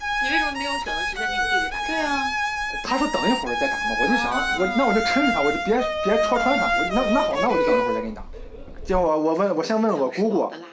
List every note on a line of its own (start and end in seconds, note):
0.00 0.55 G#5
0.55 0.83 A#5
0.85 1.14 G#5
1.15 1.71 F#5
1.71 2.86 G#5
2.87 3.45 A#5
3.46 4.31 G#5
4.31 4.59 F#5
4.59 5.74 F5
5.78 6.35 D#5
6.35 6.89 F5
6.89 7.33 D#5
7.34 7.48 C#5
7.49 8.07 B4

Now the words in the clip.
你为什么没有选择直接给你弟弟打电话？对啊，他说等一会儿再打嘛，我就想、啊我那我就抻着他，我就别别戳穿他，我那那好，那我就等一会儿再给你打。结果我问我先问我姑姑